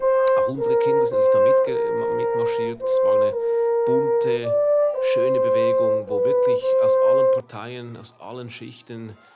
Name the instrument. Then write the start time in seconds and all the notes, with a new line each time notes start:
horn
0.00 C5
0.57 A#4
1.11 C5
1.66 A#4
2.79 C5
3.32 A#4
4.42 D5
4.94 C5
6.07 B4
6.60 C5